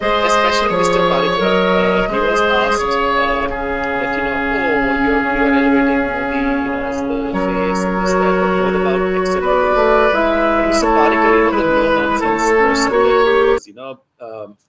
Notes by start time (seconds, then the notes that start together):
0.00 G#3 G#4 C5 D#5
0.69 F3 C#5
1.38 F#3 A#4 D#5
2.07 G#3 G#4 C5
2.78 C#3 C#5 F5
3.49 C#4 G#4
5.22 C#4
6.63 C#3
7.32 F#3 A#4 C#5
8.02 F#4
9.40 B3 B4 D5
9.74 A3
10.11 G#3 E4 E5
10.80 A3 A4 C#5
11.51 G#3 B4
12.19 A3 A4 C#5
12.56 C#4
12.89 A#3 F#4 C#5
13.24 G4